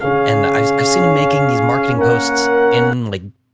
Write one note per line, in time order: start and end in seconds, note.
0.00 0.98 C#3
0.00 2.93 C#4
0.00 1.97 G#4
0.00 1.97 F5
0.98 1.97 C#4
1.97 2.93 A#3
1.97 2.93 A#4
1.97 2.93 F#5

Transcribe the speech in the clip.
and I've I've seen them making these marketing posts in like